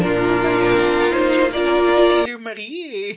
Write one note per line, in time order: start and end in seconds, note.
0.00 0.78 A#2
0.00 1.10 D4
0.00 1.53 F4
0.00 1.12 A#4
0.78 2.25 A#3
1.10 1.48 D#4
1.10 1.50 C5
1.52 2.25 F4
1.52 2.25 A#4
1.52 2.25 D5